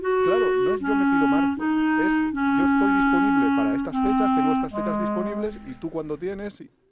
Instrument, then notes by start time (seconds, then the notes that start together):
clarinet
0.00 F#4
0.79 C#4
1.57 D#4
2.32 C#4
3.90 C4
4.69 G#3